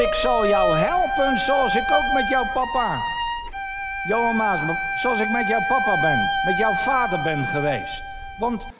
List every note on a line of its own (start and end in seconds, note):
0.00 0.87 D#5
0.87 2.60 G5
2.61 3.48 A#5
3.52 8.70 G5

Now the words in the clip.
ik zal jou helpen zoals ik ook met jouw papa. Johan Maas, zoals ik met jouw papa ben, met jouw vader ben geweest. Want